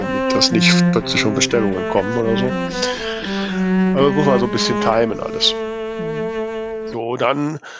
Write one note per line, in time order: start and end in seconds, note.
0.01 0.50 C4
0.50 0.99 F3
1.00 1.49 C3
1.51 1.73 G3
1.73 1.98 A3
1.99 2.23 B3
2.23 2.48 G3
2.48 2.71 C4
2.71 2.96 B3
2.97 3.22 A3
3.25 3.48 G3
3.48 3.98 F#3
3.99 4.43 G3
4.43 4.93 G#3
4.94 6.92 A3